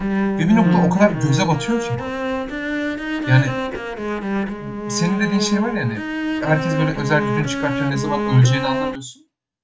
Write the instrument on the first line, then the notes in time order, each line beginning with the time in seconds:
cello
0.00 G3
0.49 F3
0.96 G3
1.13 D#3
1.53 A#3
1.98 C4
2.49 D4
2.98 D#4
3.22 D4
3.46 C4
3.75 A#3
3.97 G#3
4.22 G3
4.48 G#3
5.95 D#4
6.43 C4
6.96 G#3
7.44 C#4
7.93 G#3
8.44 C4